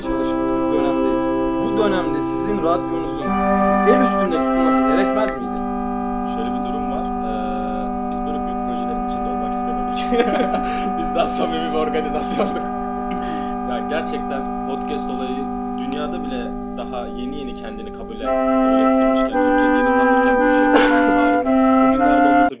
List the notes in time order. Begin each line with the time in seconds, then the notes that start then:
0.00 C3 E4 G4 C5
3.20 G3 B3 D5
4.26 C4 E5
5.37 G3 B3 D5
18.21 C4 E5
19.30 B3 D4 G5
19.82 C4
20.37 D4
20.89 F5
21.42 C4 E5
21.96 D4 F5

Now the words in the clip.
çalışıldığı bir dönemdeyiz. Bu dönemde sizin radyonuzun el üstünde tutulması gerekmez miydi? Şöyle bir durum var. Ee, biz böyle büyük projelerin içinde olmak istemedik. biz daha samimi bir organizasyonduk. ya gerçekten podcast olayı dünyada bile daha yeni yeni kendini kabul et, kabul ettirmişken, Türkiye'de yeni tanınırken bu işi yapabilmeniz harika. Bugünlerde olmasa